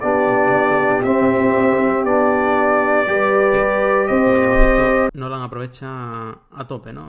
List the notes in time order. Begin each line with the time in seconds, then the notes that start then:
0.00 B3 D4 G4 D5
1.03 C4 E5
2.04 B3 D4 D5
3.07 G3 G4 B4
4.07 C4 C5 D#5